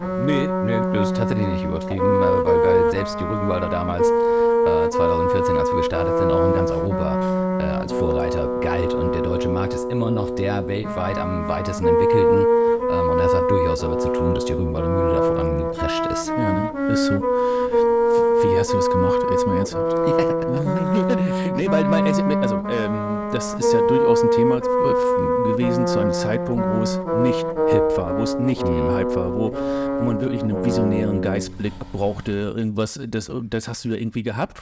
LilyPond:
\new Staff \with { instrumentName = "bassoon" } { \time 4/4 \tempo 4 = 61 fis2 b8 ais8 gis4 | ais4 b4 e4 fis4 | b,2. gis4 | ais4 b4 b,4 e4 |
e'8 dis'8 cis'8 b8 ais4 b4 | e4 fis4 g4 gis4 | ais4 b4 f4 fis8 e8 | dis8 cis8 b,4 cis4 fis,4 | }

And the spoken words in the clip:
Nee, nee, das ist tatsächlich nicht übertrieben, äh, weil, weil selbst die Rügenwalder damals, äh, 2014, als wir gestartet sind, auch in ganz Europa äh, als Vorreiter galt. Und der deutsche Markt ist immer noch der weltweit am weitesten entwickelten. Ähm, und das hat durchaus damit zu tun, dass die Rügenwalder Mühle da vorangeprescht ist. Ja, ne? Ist so. Wie hast du das gemacht? Jetzt mal ernsthaft. nee, weil, also, also ähm, das ist ja durchaus ein Thema äh, gewesen zu einem Zeitpunkt, wo es nicht hip war, wo es nicht im Hype war, wo, wo man wirklich einen visionären Geistblick brauchte, irgendwas, das, das hast du ja irgendwie gehabt.